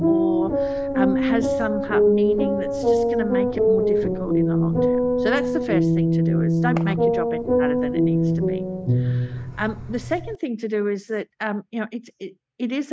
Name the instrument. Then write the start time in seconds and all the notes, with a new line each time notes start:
tuba
0.00 E4
0.50 C#4
0.94 C4
1.41 C#4
1.90 G#3
2.38 C#4
2.82 A#3
3.30 B3
3.57 A3
3.79 G#3
4.03 F#3
4.27 E3
4.75 B3
5.68 E3
6.97 A#3
7.48 B3
7.93 E3
8.39 F#3
8.86 B2